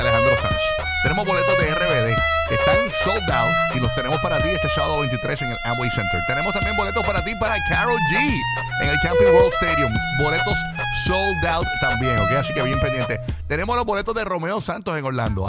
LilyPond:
\new Staff \with { instrumentName = "violin" } { \time 4/4 \tempo 4 = 145 cis''4 dis''4 fis''4 cis''4 | dis''4 e''4 cis''4 dis''8 e''16 fis''16 | e''4 dis''2.~ | dis''4 f''2.~ |
f''2 gis''4 a''4 | ais''4 fis''4 b'4 e''4 | fis''2 gis''2 | fis''4 e''4 dis''2 | }